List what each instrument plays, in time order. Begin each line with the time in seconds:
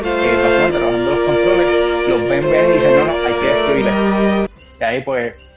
0.00 cello A3, viola F4, violin C5 F5
0.70 cello A#3, violin A#4 D5
2.41 cello A3, violin C5
3.07 cello A#3, violin A#4 D5
3.44 cello A3
3.76 cello G3, viola G4, violin D#5